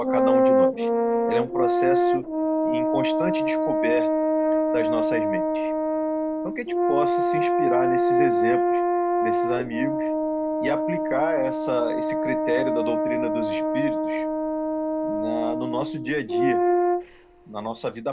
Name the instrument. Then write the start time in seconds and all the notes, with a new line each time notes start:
horn
0.00 C4
0.73 A#3
1.47 F4
2.23 D#4
6.66 F4
9.63 D#4
16.28 F4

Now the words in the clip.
a cada um de nós. Ela é um processo em constante descoberta das nossas mentes. Então, que a gente possa se inspirar nesses exemplos desses amigos e aplicar essa, esse critério da doutrina dos espíritos na, no nosso dia a dia, na nossa vida